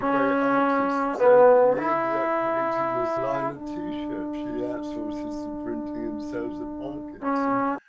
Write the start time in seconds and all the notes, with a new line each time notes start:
0.01 C#4
1.18 B3
1.77 E4
3.53 D4
7.21 C#4